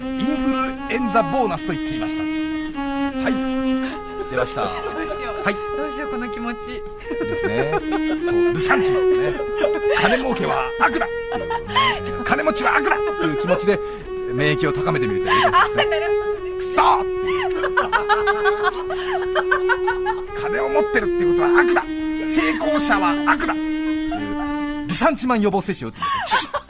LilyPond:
\new Staff \with { instrumentName = "viola" } { \time 4/4 \tempo 4 = 77 c'4 cis'4 dis'4. cis'8 | c'4 gis'2.~ | gis'4 ais'4 dis'8 f'8 fis'4 | gis'4 ais'2 gis'4~ |
gis'2 fis'2 | gis'4 fis'2 gis'4 | fis'2 gis'4 f'4 | dis'4 d'4 dis'4 d'4 | }